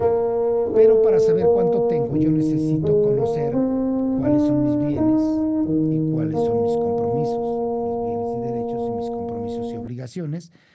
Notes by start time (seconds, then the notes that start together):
0.00 A#3
0.72 A3
1.39 A#3
2.11 D#3
2.82 G#3
3.17 A#3
3.52 C4
4.23 D4
4.96 D#4
5.65 D#3
6.33 A#3